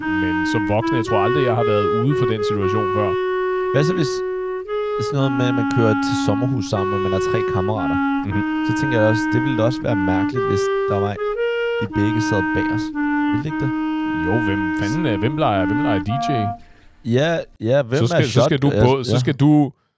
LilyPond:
\new Staff \with { instrumentName = "clarinet" } { \time 4/4 \tempo 4 = 116 dis'4. e'8 fis'4 gis'4 | fis'8 gis'8 fis'2.~ | fis'4 gis'4 cis'2~ | cis'4 fis'2 cis'4 |
dis'2. d'4 | g'4. gis'8 ais'4 dis'4~ | dis'4 d'4 dis'2~ | dis'2 d'4 ais4 | }